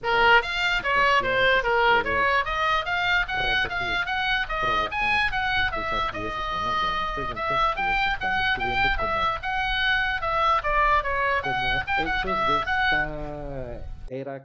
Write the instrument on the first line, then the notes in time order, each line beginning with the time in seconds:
oboe
0.03 A#4
0.42 F5
0.83 C#5
1.22 C5
1.63 A#4
2.04 C#5
2.44 D#5
2.85 F5
3.28 F#5
3.69 F5
4.06 F#5
4.48 D#5
4.91 G#5
5.31 F#5
5.71 E5
6.13 D#5
7.35 E5
7.76 G5
8.20 F#5
8.58 G5
8.97 E5
9.42 F#5
10.21 E5
10.63 D5
11.03 C#5
11.42 F#5
11.87 G5
12.05 F#5
12.26 E5
12.65 F#5